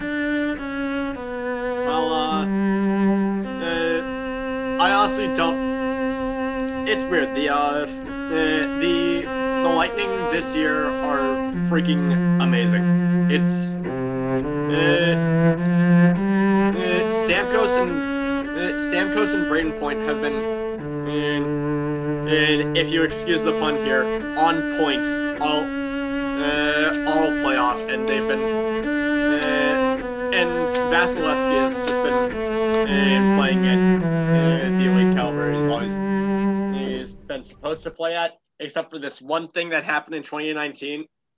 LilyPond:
\new Staff \with { instrumentName = "cello" } { \time 4/4 \tempo 4 = 52 d'8 cis'8 b4 g4 c'4~ | c'2. cis'4 | c'8 ais8 c'4 f2 | c8 d8 e8 f8 g8 a8 b8 cis'8 |
d'4 a4 d2 | a4 d'4 cis'4 d'4 | a4 d'8 c'8 b4 c'8 b8 | a8 g8 fis8 e8 fis8 d8 g4 | }